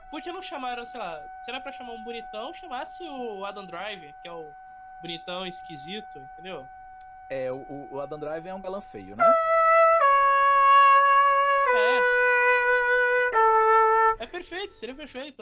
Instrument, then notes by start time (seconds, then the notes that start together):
trumpet
0.00 F#5
9.19 E5
10.00 C#5
11.66 B4
13.33 A4